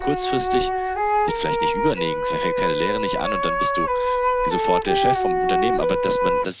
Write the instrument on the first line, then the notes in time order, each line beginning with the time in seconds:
flute
0.00 F#4
0.95 G#4
1.27 A#4
1.95 B4
3.22 C#5
3.87 B4
4.50 A4
4.86 G4
5.13 F#4
5.80 B4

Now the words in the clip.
kurzfristig, jetzt vielleicht nicht überlegen, vielleicht fängt keine Lehre nicht an und dann bist du sofort der Chef vom Unternehmen, aber dass man, dass